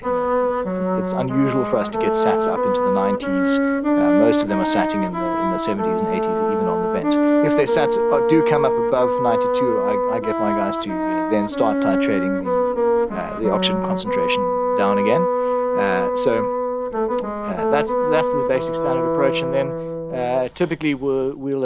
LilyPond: \new Staff \with { instrumentName = "bassoon" } { \time 4/4 \tempo 4 = 94 b4 fis4 gis4 a4 | b4 cis'4 d'4 dis'4 | e'4 a2 d'4 | ais2 b2 |
e'4 dis'4 cis'4. b8 | ais8 gis8 fis4 b2~ | b2~ b8 a16 b16 gis8 a8 | b4 e2. | }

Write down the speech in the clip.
you know it's unusual for us to get SATs up into the 90s uh, most of them are satting in the in the 70s and 80s, even on the vent. If their sats do come up above 92, I, I get my guys to uh, then start titrating the uh, the oxygen concentration down again. Uh, so uh, that's that's the basic standard approach, and then uh, typically we'll, we'll